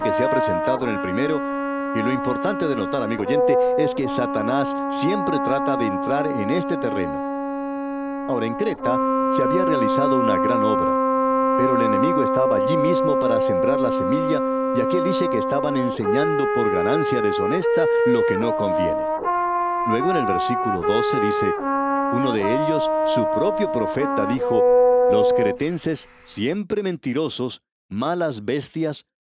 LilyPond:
\new Staff \with { instrumentName = "trombone" } { \time 4/4 \tempo 4 = 75 dis'4 cis'2. | b4 cis'2.~ | cis'2. c'4~ | c'1~ |
c'1 | gis'2 ais'4 dis'4 | f'4 fis'4 gis'4 cis'4 | dis'2 cis'8 b4. | }